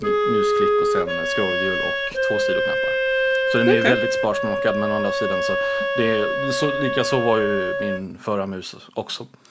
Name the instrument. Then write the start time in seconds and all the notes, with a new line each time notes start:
clarinet
0.02 G#4
1.06 C#5
2.14 C5
4.30 C#5